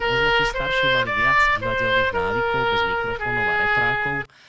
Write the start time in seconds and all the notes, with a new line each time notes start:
0.00 A#4
0.54 C5
1.05 D5
1.61 C5
2.13 A#4
3.19 G#4